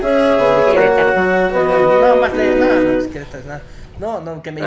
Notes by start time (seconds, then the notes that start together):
0.00 C#4 G#4 C#5 E5
0.38 B3
0.75 A#3 F#4 F#5
1.14 F#3
1.51 B3 B4 D#5
2.28 B2 D#4 F#4 B4